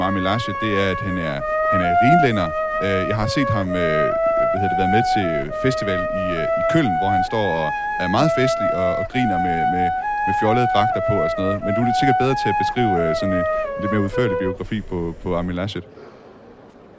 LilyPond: \new Staff \with { instrumentName = "flute" } { \time 4/4 \tempo 4 = 132 cis''2. dis''4 | f''4 dis''2 cis''4 | dis''4 e''4 fis''4. e''8 | dis''2 e''4 fis''4 |
gis''2 e''2 | fis''2 gis''4 fis''4 | e''4 dis''8 e''8 fis''4 gis''4 | fis''8 e''8 dis''4 cis''4 b'4 | }